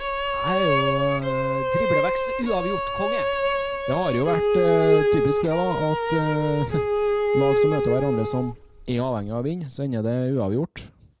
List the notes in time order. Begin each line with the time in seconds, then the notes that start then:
0.00 C#5
1.21 C5
2.45 C#5
4.23 G#4
5.50 A#4
6.69 G#4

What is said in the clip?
Jeg er jo eh, dribleveks uavgjort-konge. Det har jo vært eh, typisk det, da, at eh, lag som møter hverandre som er avhengig av å vinne, så ender det uavgjort.